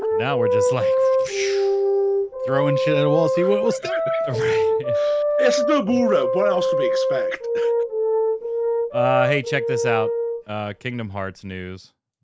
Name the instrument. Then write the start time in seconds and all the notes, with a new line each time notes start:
horn
0.00 A4
0.26 B4
0.77 C5
1.28 G4
2.32 C5
3.83 E5
4.32 A4
4.83 D5
5.85 C5
7.40 A#4
7.89 A4
8.41 A#4
8.90 D5
9.43 A#4